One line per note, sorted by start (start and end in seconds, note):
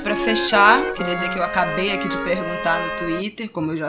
0.00 0.45 C#3
0.00 0.50 F4
0.00 0.26 C#5
0.00 0.48 G#5
0.26 0.48 C5
0.48 0.95 D#3
0.48 0.95 F#4
0.48 0.73 A#4
0.48 0.94 F#5
0.73 0.92 C5
0.92 1.17 F3
0.92 3.22 G#4
0.92 1.38 C#5
0.92 1.38 F5
1.17 1.39 F#3
1.38 1.85 G#3
1.38 1.85 C5
1.38 1.84 D#5
1.85 2.31 C#4
1.85 2.30 C#5
1.85 2.09 F5
2.09 2.32 A#4
2.31 3.22 G#3
2.31 3.22 C5
2.31 3.22 D#5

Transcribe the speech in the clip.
Para fechar, queria dizer que eu acabei aqui de perguntar no Twitter, como eu já